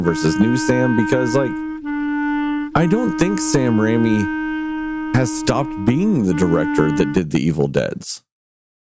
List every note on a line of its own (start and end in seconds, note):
0.00 1.79 D#4
1.81 2.70 D4
2.71 6.28 D#4
6.28 7.17 D4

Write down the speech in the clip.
versus new Sam because, like, I don't think Sam Raimi has stopped being the director that did the Evil Deads.